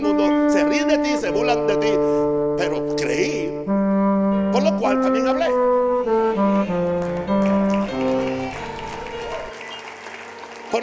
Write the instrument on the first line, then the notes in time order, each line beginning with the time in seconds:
bassoon
0.00 D4
1.23 D3
3.65 G3
4.82 C4
5.44 B3
6.04 A3
6.34 G3
6.66 F3
7.26 G3
7.89 C3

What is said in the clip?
mundo, se ríen de ti, se burlan de ti, pero creí, por lo cual también hablé. Por